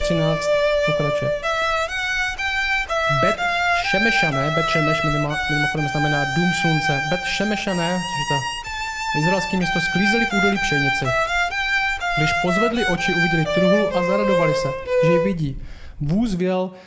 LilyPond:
\new Staff \with { instrumentName = "violin" } { \time 4/4 \tempo 4 = 125 d''2. e''4 | fis''4 g''4 e''4 f''4 | g''4 e''2 fis''4 | g''1 |
ais''2 a''2 | g''4. f''8 g''4 e''8 f''8 | g''4 f''4 e''8 fis''8 g''4 | d''4 c''2 b'4 | }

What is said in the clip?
13 pokračuje. Bet Šemešané, Bet Šemeš mimochodem znamená dům slunce. Bet Šemešané, což je ta izraelské město, sklízeli v údolí pšenici. Když pozvedli oči, uviděli truhlu a zaradovali se, že ji vidí. Vůz věl